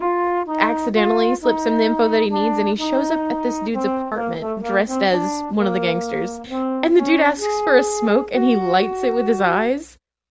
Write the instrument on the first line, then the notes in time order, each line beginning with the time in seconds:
saxophone
0.00 F4
0.45 D#4
0.92 F4
1.40 D#4
2.28 D4
2.77 D#4
3.71 C4
4.13 A#3
4.38 A3
4.61 A#3
4.87 C4
5.08 D4
5.54 A#3
6.47 C4
6.93 C#4
7.37 G#4
8.30 F#4